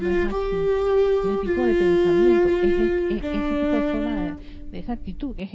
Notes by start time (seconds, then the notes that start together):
0.00 F4
0.30 G4
1.45 F4
3.21 D4